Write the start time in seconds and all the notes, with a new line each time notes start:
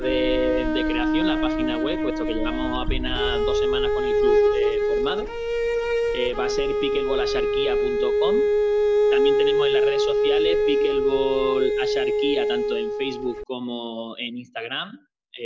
0.00 D#4
3.14 G#4
5.27 A#4
6.33 G#4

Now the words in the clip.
de, de creación, la página web, puesto que llevamos apenas dos semanas con el club eh, formado. Eh, va a ser pickleballasharquía.com. También tenemos en las redes sociales Pickleball Asharquía, tanto en Facebook como en Instagram,